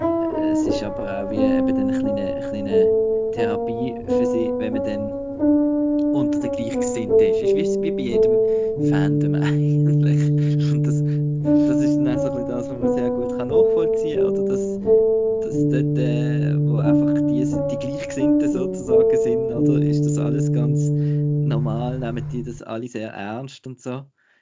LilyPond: \new Staff \with { instrumentName = "tuba" } { \time 4/4 \tempo 4 = 89 e'8 dis'8 cis'4 c'4 cis'4 | a4 ais4 b4 cis'4 | d'4. cis'8 b8 a8 g4 | a4 d2.~ |
d4 d'4 cis'4 b4 | a4 g4 a4 d4~ | d4 d'4 cis'4 d'8 fis8 | a4 d2. | }